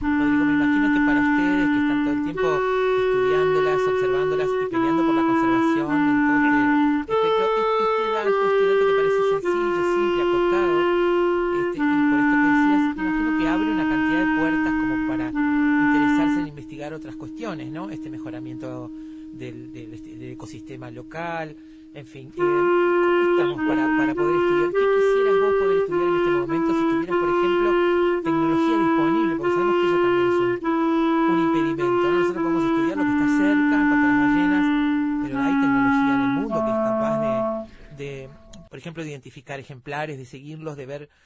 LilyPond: \new Staff \with { instrumentName = "clarinet" } { \time 4/4 \tempo 4 = 51 d'2 fis'2 | e'4 d'4 a'4 g'4 | f'2 d'4 dis'4~ | dis'4 d'4 dis'2~ |
dis'2. f'4 | dis'8 f'8 g'4 f'8 e'8 f'4 | e'4 f'4 e'4 f'8 e'8 | d'2 cis'4 a4 | }